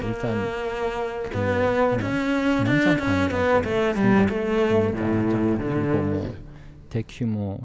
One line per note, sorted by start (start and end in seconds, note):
0.00 1.30 A#3
1.33 1.99 B3
2.01 2.66 C#4
2.66 2.98 D4
2.98 3.30 C#4
3.30 3.63 B3
3.64 3.95 A3
3.95 4.28 G3
4.28 4.93 A3
4.93 5.58 A2
5.58 6.24 D3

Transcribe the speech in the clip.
일단 그뭐 낭장판이라고 생각합니다. 난장판요? 그리고 뭐 네. 대규모